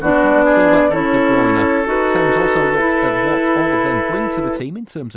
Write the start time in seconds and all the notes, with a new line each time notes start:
0.00 B3 D4 F#4 D5
0.44 G#4
0.89 C#4 E4 A4 C#5
1.85 D#4 F#4 B4
2.73 E4